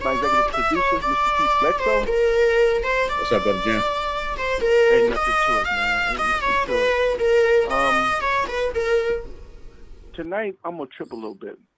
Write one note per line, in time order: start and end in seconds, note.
0.00 0.23 C#5
0.23 0.49 D5
0.52 0.74 E5
0.74 1.00 C#5
1.01 1.78 D5
1.79 2.04 C5
2.07 2.83 A#4
2.83 3.08 C5
3.08 4.37 D5
4.37 4.60 C5
4.60 5.12 A#4
5.15 5.65 D#5
5.65 6.16 F5
6.18 6.41 D#5
6.41 6.66 C#5
6.66 7.18 B4
7.19 7.70 A#4
7.70 8.21 D#5
8.21 8.46 C#5
8.47 8.73 B4
8.74 9.25 A#4